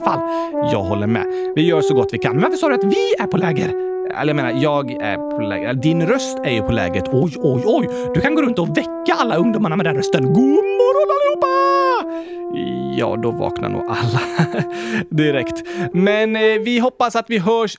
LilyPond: \new Staff \with { instrumentName = "horn" } { \time 4/4 \tempo 4 = 115 e'4 d'8 e'8 fis'4 g'4 | fis'4 g'4 fis'2 | e'4 d'2 c'4~ | c'2 b2~ |
b8 e'2 g'4.~ | g'4. f'4. e'8 f'8~ | f'1~ | f'4 e'4 f'8 g'8 a'4 | }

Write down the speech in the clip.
fall! Jag håller med. Vi gör så gott vi kan. Men varför sa du att vi är på läger? Eller jag menar, jag är på läger. Din röst är ju på lägret. Oj, oj, oj! Du kan gå runt och väcka alla ungdomarna med den rösten. God morgon allihopa! Ja, då vaknar nog alla direkt. Men eh, vi hoppas att vi hörs